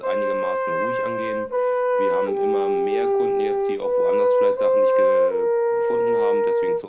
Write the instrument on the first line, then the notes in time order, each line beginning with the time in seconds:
horn
0.01 C5
1.51 B4
2.26 G4
3.81 B4
4.56 C5
5.30 A#4